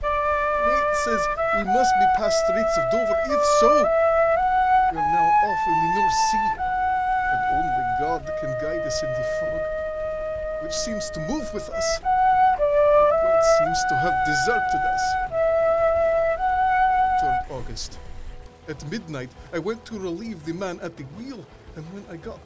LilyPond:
\new Staff \with { instrumentName = "flute" } { \time 4/4 \tempo 4 = 110 d''2~ d''8 e''8 fis''4 | e''2 d''4 e''4 | fis''4 gis''4 a''2 | fis''2. dis''4~ |
dis''1~ | dis''4. e''8 fis''4 d''4 | e''4 fis''2. | e''2 fis''2 | }